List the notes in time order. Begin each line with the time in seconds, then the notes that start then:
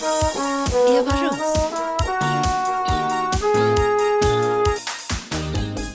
0.00 D#4
0.36 C#4
0.70 B3
1.04 C#4
1.38 D#4
1.71 E4
2.06 F#4
3.41 G#4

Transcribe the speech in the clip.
Eva Russ.